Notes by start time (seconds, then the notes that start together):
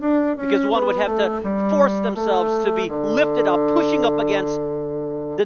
0.00 D4
0.36 C#4
0.72 B3
1.05 A3
1.43 G3
2.14 A3
2.88 D3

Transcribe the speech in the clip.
because one would have to force themselves to be lifted up, pushing up against the